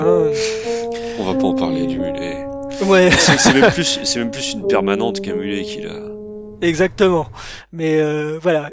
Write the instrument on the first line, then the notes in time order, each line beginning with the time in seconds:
tuba
0.00 A3
0.63 A#3
1.29 C4
1.97 C#4
4.62 G3
5.26 G#3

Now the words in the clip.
Hein. On va pas en parler Et- du mulet. Ouais. C'est même plus, c'est même plus une permanente qu'un mulet qu'il a. Exactement. Mais euh, voilà.